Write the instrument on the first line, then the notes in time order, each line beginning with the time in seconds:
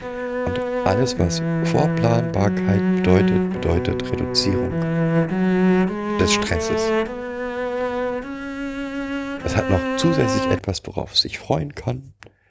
cello
0.00 B3
1.16 E3
2.35 F#3
3.54 B2
4.70 E3
5.29 F#3
5.88 G#3
6.48 A3
7.06 B3
8.22 C#4
9.41 C4